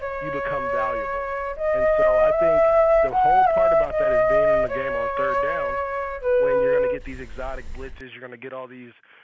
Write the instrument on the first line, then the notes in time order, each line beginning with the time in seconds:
flute
0.00 C#5
1.56 D#5
2.31 E5
3.10 F#5
3.46 E5
3.89 D#5
4.68 C#5
6.21 B4